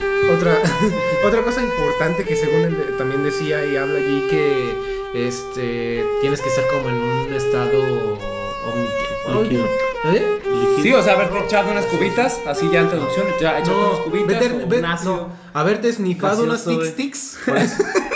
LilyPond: \new Staff \with { instrumentName = "violin" } { \time 4/4 \tempo 4 = 134 g'4 a'8 b'8 c''4 b'4~ | b'4 a'4 g'2~ | g'1~ | g'4~ g'16 gis'4 c''4 ais'8.~ |
ais'16 gis'2 cis''4.~ cis''16~ | cis''4~ cis''16 c''4 ais'8 gis'8 g'8.~ | g'16 c''4 ais'2~ ais'8. | g'4 c''4 ais'4. gis'8 | }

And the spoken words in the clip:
Otra, otra cosa importante que según él de- también decía y habla allí que este tienes que estar como en un estado omnitiempo. Líquido. ¿Eh? Líquido. Sí, o sea, haberte No, echado unas gaseoso. cubitas, así ya en traducción, ya echarte unas cubitas vete- o ve- un ácido. no, haberte snifado unas tic tics.